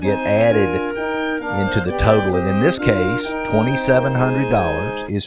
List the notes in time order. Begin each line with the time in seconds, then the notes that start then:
0.00 C4 D#4 C5 G#5
0.47 D4 F4 A#4
0.95 D#4 G5
1.38 A#3 D4 F5
1.63 C5
1.85 B3 G4 D5 G5
2.31 C4 C5 D#5
2.76 D4 F4 A#4 F5
3.22 D#4 G5
3.48 D4
3.70 C4 C5
3.94 A#3
4.16 G#3 G#5